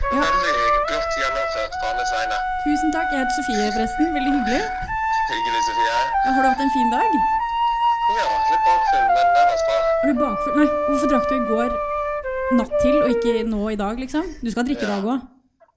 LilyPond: \new Staff \with { instrumentName = "flute" } { \time 4/4 \tempo 4 = 142 cis''4 d''4 e''2 | fis''1~ | fis''2.~ fis''8 a''8~ | a''8 ais''2 g''4 a''8~ |
a''4. ais''2 a''8~ | a''4 g''8 f''4 e''4. | d''1~ | d''4 c''4 d''4 ais'4 | }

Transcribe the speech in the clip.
Ja. Veldig godt gjennomført på alles vegne. Tusen takk. Jeg heter Sofie, forresten. Veldig hyggelig. Hyggelig, Sofie. Ja, Har du hatt en fin dag? Ja, litt bakfull, men ellers bra. Er du bakfull? Nei, hvorfor drakk du i går natt til, og ikke nå i dag, liksom? Du skal drikke i dag òg.